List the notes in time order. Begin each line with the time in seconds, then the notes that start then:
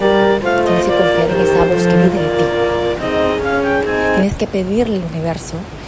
0.00 G3 G4 A#4 D5
0.40 A3 F4 C5 F5
0.64 D#5
0.85 A#3 D5
1.03 A#4
1.27 D#3 G4 C5
1.69 F3 F4 A4
2.12 A#3 A#4 D5
2.98 C4 D#4 G#4 D#5
3.38 C#4 F5
3.62 G5
3.84 C4 D#4 G#5